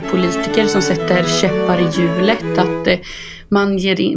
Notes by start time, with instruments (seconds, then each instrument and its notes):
0.00 cello A3, viola C#4, violin A4 E5
0.46 cello D3, viola D4, violin F#5
0.75 viola C#4
0.95 cello E3, viola B3, violin E5
1.21 violin G#4
1.44 cello F#3, viola A3, violin F#4 D5
1.70 cello G#3, viola B3
1.91 cello A3, viola C#4, violin E4 C#5
2.16 viola D4, violin F#4
2.39 cello E3, viola E4, violin G#4 B4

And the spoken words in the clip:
politiker som sätter käppar i hjulet. Att eh, man, ger,